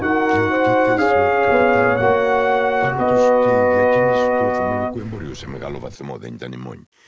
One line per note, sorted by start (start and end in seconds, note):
0.00 0.97 D#4
0.00 0.98 F#4
0.00 0.50 A#4
0.00 0.98 F#5
0.50 0.99 C5
0.97 1.46 C#4
0.97 1.96 G#4
0.97 2.96 C#5
0.97 1.96 F5
1.49 1.98 B3
1.96 2.97 A#3
1.96 4.94 F#4
1.96 2.94 F#5
2.98 4.95 B3
2.98 4.95 B4
2.98 4.95 D#5